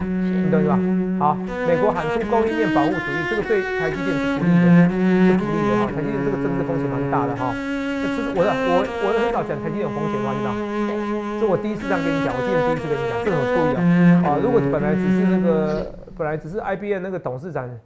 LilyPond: \new Staff \with { instrumentName = "cello" } { \time 4/4 \tempo 4 = 122 fis2. b4 | ais8 gis8 dis'4 f'4 fis'4 | cis'4 f4 fis4 gis4 | cis2. cis'4~ |
cis'4 c'4 ais4 gis4~ | gis1 | cis'4 b4 ais4 b4 | f4 cis4 fis2 | }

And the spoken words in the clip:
是你懂是吧？好，美国喊出供应链保护主义，这个对台积电是不利的，是不利的哈、台积电这个政治风险蛮大的哈、那这是我的我我很少讲台积电有风险，发现到？对。这我第一次这样跟你讲，我今年第一次跟你讲，这个很注意哦、好。啊，如果本来只是那个本来只是 IBM 那个董事长